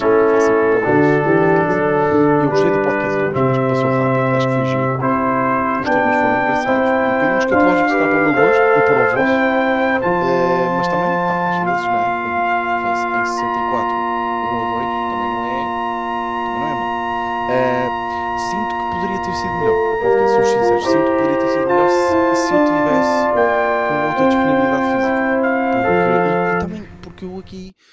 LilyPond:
<<
  \new Staff \with { instrumentName = "trumpet" } { \time 4/4 \tempo 4 = 72 a'2. b'4 | e''2 c''4 g''4~ | g''4 f''2 g''4 | a''2 f''2 |
ais''1~ | ais''1~ | ais''2 a''2 | g''2~ g''8 f''4. | }
  \new Staff \with { instrumentName = "horn" } { \time 4/4 e'4 fis'8 g'8 a'4 g'4~ | g'1 | c''4. b'8 c''2~ | c''2 d''2~ |
d''1~ | d''1~ | d''4 c''2 d''4~ | d''4 c''2. | }
  \new Staff \with { instrumentName = "trombone" } { \time 4/4 cis'4 d'2. | c'2 e'4 d'4 | e'4 f'8 g'8 a'4 e'4 | f'1~ |
f'1~ | f'1 | ais4 g'4 f'2~ | f'2 e'4 a'4 | }
  \new Staff \with { instrumentName = "tuba" } { \time 4/4 a4 d8 e8 fis8 d8 g4 | c2 c'4 b4 | c'4 d'4 a4 c'4 | f2 ais2~ |
ais1~ | ais2.~ ais8 a8 | g8. f'16 e'4 f'8 e'8 d'8 c'8 | ais4 c'2 f4 | }
>>